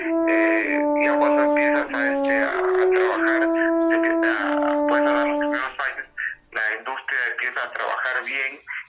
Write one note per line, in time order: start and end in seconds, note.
0.00 0.62 E4
0.62 1.87 D4
1.88 2.50 C#4
2.51 3.12 F#4
3.12 4.37 E4
4.38 5.62 D4